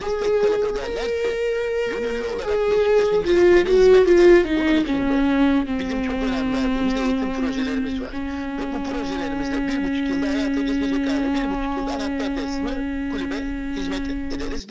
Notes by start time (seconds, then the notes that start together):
0.02 G#4
0.81 A#4
2.42 G#4
3.24 F4
3.66 F#4
4.05 F4
4.44 D#4
4.85 C#4
5.65 C4
8.12 C#4